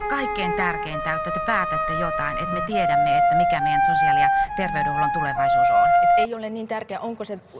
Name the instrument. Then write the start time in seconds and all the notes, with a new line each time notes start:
flute
0.00 G#4
0.90 D#5
2.70 F5
3.57 G5
4.48 G#5
5.36 F5